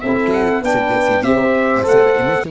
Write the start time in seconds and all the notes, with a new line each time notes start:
0.00 C4 E4 A4 E5
0.32 F#5
0.61 B3 D4 B4 G5
1.22 C4 G4 C5 E5
1.82 A3 A4 F#5